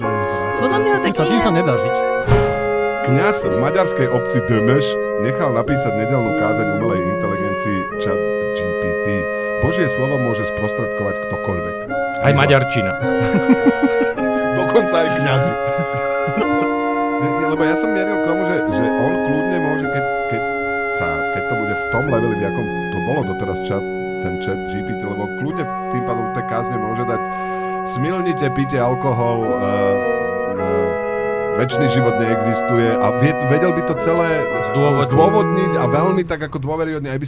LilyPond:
<<
  \new Staff \with { instrumentName = "trumpet" } { \time 4/4 \tempo 4 = 53 cis''4 fis''4 f''4 dis''4~ | dis''4 f''4 cis''4 dis''4~ | dis''2~ dis''8 f''4 fis''8~ | fis''8 gis''4 f''2 fis''8~ |
fis''8 gis''4 f''2 gis''8~ | gis''8 fis''2 cis''4.~ | cis''2 dis''4 e''4 | fis''8 e''8 dis''4 e''4 cis''4 | }
  \new Staff \with { instrumentName = "horn" } { \time 4/4 gis'4 ais'8 c''8 cis''2 | c''4 cis''2 c''4~ | c''2~ c''8 cis''4.~ | cis''8 dis''4 cis''4 ais'4.~ |
ais'8 gis'2.~ gis'8~ | gis'8 ais'2.~ ais'8~ | ais'2 b'2 | cis''4 b'2. | }
  \new Staff \with { instrumentName = "trombone" } { \time 4/4 f'4 fis'4 gis'4 ais'4 | gis'1~ | gis'2.~ gis'8 ais'8~ | ais'8 gis'2 f'4 dis'8~ |
dis'4. cis'2~ cis'8~ | cis'2~ cis'8 fis'4.~ | fis'2. gis'4 | fis'2 e'8 fis'8 gis'4 | }
  \new Staff \with { instrumentName = "tuba" } { \time 4/4 cis'8 c'8 ais4 gis4 fis4 | gis4 cis8 dis8 f8 fis8 gis4~ | gis2~ gis8 cis'4 c'8 | ais8 c'4 cis'4 d'4 dis'8~ |
dis'8 c'4 cis'2 f8~ | f8 fis2.~ fis8~ | fis2 b8 ais8 gis4 | ais4 b4 gis4 e4 | }
>>